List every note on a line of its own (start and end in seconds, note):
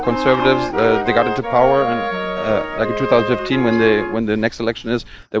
0.00 0.36 C4
0.00 0.35 D#4
0.00 0.71 C5
0.00 0.71 G#5
0.36 0.70 D4
0.36 0.72 F4
0.70 1.40 D#4
0.70 1.05 G4
0.70 1.04 A#4
0.70 1.40 F#5
1.04 1.40 G#4
1.04 1.39 C5
1.41 1.76 A#3
1.41 2.79 A#4
1.41 2.82 C#5
1.41 2.12 F5
1.76 2.10 G#3
2.10 2.45 F#3
2.10 3.51 D#5
2.47 2.82 D#3
2.79 3.48 G#3
2.79 3.31 G#4
2.79 3.49 C5
3.34 3.50 F#4
3.48 4.17 C#3
3.48 4.20 F4
3.48 4.19 G#4
3.48 4.23 C#5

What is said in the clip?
Conservatives, uh, they got into power, and uh, like in 2015, when the when the next election is, there